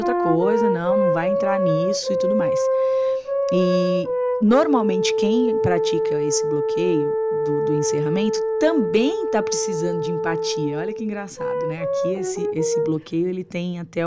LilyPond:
\new Staff \with { instrumentName = "horn" } { \time 4/4 \tempo 4 = 148 f'4 ais'4 c''4 cis''4~ | cis''4 c''2. | cis''2 b'4 a'4~ | a'1~ |
a'1~ | a'1~ | a'1 | b'4 cis''4 fis'8 gis'8 ais'4 | }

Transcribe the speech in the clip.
outra coisa. Não, não vai entrar nisso e tudo mais. E normalmente quem pratica esse bloqueio do, do encerramento também está precisando de empatia. Olha que engraçado, né? Aqui esse, esse bloqueio ele tem até